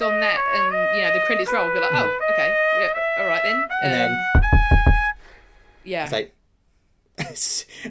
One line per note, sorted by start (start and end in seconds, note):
0.00 0.36 D#5
0.36 0.71 C#5
0.71 1.45 D#5
1.46 2.20 B4
2.20 2.94 D#5
2.94 3.68 E5
3.69 4.41 F#5
4.41 5.15 G#5